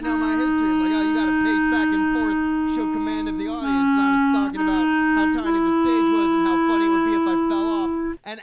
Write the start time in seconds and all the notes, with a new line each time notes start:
0.00 D#4
3.60 C#4
4.53 D#4
5.42 E4